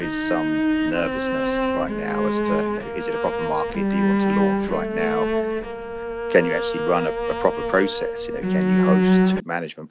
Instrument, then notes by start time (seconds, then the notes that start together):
cello
0.00 D#4
0.93 C4
1.87 G#3
2.80 A#3
3.73 G3
4.71 A3
5.62 A#3
8.42 F#3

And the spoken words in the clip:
is some nervousness right now as to you know is it a proper market? Do you want to launch right now? Can you actually run a, a, proper process? You know, can you host management